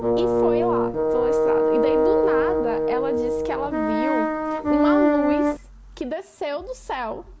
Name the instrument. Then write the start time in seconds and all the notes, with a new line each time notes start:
bassoon
0.00 A#2
0.92 D#3
3.70 D#4
4.62 D4